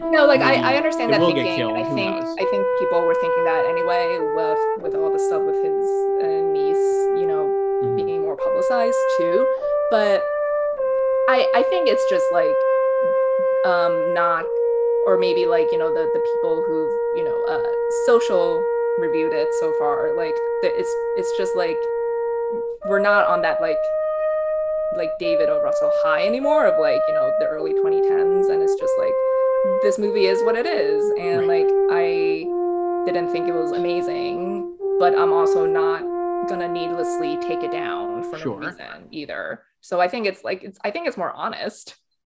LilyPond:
\new Staff \with { instrumentName = "horn" } { \time 4/4 \tempo 4 = 50 e'2 b'4. a'8 | g'2. c''4 | d''4 c''2. | ais'1~ |
ais'2. dis''4~ | dis''4 d''4 dis''4 g'4 | c''4 ais'8 gis'8 g'4 f'4~ | f'4 g'4 f'2 | }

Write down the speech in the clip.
no like I, maybe I understand that will get killed, I who think knows? I think people were thinking that anyway with with all the stuff with his uh, niece you know Mhm. being more publicized too but i i think it's just like um not or maybe like you know the the people who've you know uh social reviewed it so far like the, it's it's just like we're not on that like like david o russell high anymore of like you know the early 2010s and it's just like this movie is what it is and Right. like i didn't think it was amazing but i'm also not gonna needlessly take it down for Sure. no reason either so i think it's like it's i think it's more honest